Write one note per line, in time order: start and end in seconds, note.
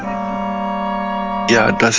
0.00 1.82 G3
0.00 1.83 A#3
0.00 1.83 C#5
0.00 1.83 A#5